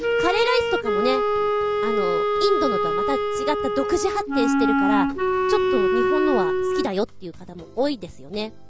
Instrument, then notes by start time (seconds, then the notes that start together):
clarinet
0.00 A#4
0.83 G#4
4.27 C#4
5.15 F#4